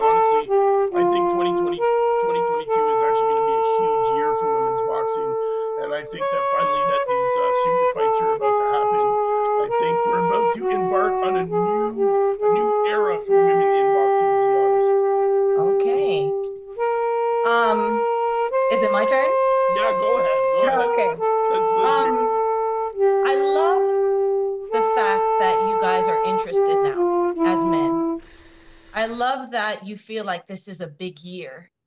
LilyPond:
\new Staff \with { instrumentName = "saxophone" } { \time 4/4 \tempo 4 = 68 a'8 g'8 f'4 ais'4 a'4~ | a'2. cis''4 | b'4 a'8 gis'4. ais'4 | fis'4 gis'8 g'8 gis'4 g'4~ |
g'2. ais'4~ | ais'4 c''2~ c''8 ais'8 | a'2 g'2 | a'2 g'8 f'8 e'4 | }